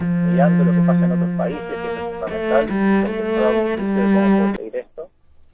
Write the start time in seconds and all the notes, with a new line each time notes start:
0.00 F3
1.51 A#3
2.30 A3
2.69 G3
3.06 A3
3.78 G3